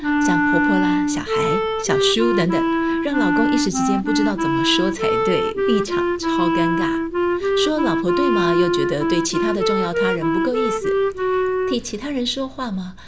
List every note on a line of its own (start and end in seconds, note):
0.00 1.24 D4
1.26 1.86 A4
1.86 2.16 G4
2.16 2.46 F4
2.46 3.08 E4
3.09 3.70 D4
3.70 4.01 C4
4.02 4.33 D4
4.34 4.96 E4
4.97 5.54 A4
5.54 5.85 G4
5.87 6.18 F4
6.20 7.10 E4
7.10 7.39 F4
7.39 7.70 G4
7.74 8.04 E4
8.04 8.96 F4
8.96 9.27 E4
9.30 9.57 F4
9.57 9.88 A4
9.92 10.18 A#4
10.18 10.49 E4
10.50 10.81 A4
10.81 11.12 G4
11.14 11.76 F#4